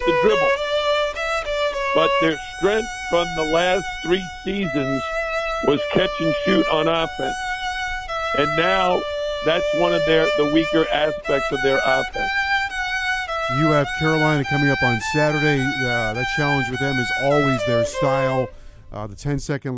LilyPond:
\new Staff \with { instrumentName = "violin" } { \time 4/4 \tempo 4 = 104 b'8 cis''8 d''4 e''8 d''8 cis''4 | fis''1 | e''2 d''2 | fis''2 e''4. d''8~ |
d''2.~ d''8 e''8 | fis''4 g''4 fis''4 e''4 | fis''4 g''4 a''8 g''8 fis''4 | g''4 fis''4 e''8 d''8 c''4 | }